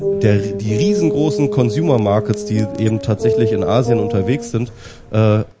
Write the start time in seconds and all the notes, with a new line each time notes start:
0.00 G3
0.67 G#3
2.54 C#4
3.19 A3
3.84 A#3